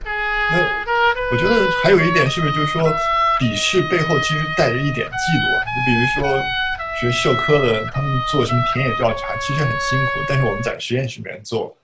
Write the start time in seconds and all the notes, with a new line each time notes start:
0.05 G#4
0.86 A#4
1.15 B4
1.97 C#5
2.25 D#5
2.84 E5
3.40 D#5
5.11 F#5
5.66 G#5
6.23 F#5
6.78 E5
7.93 D#5
8.48 E5
8.76 D#5
9.08 C#5